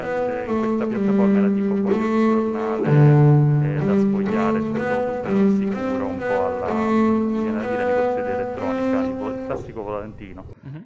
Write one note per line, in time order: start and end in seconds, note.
0.00 0.47 B3
0.47 0.93 A3
0.93 1.88 G3
1.92 2.86 A3
2.86 3.79 D3
3.79 4.27 G3
4.29 4.76 A3
4.77 5.25 B3
5.26 5.73 G3
5.73 6.19 C4
6.19 6.67 B3
6.68 7.61 A3
7.61 8.57 B3
8.57 9.52 C4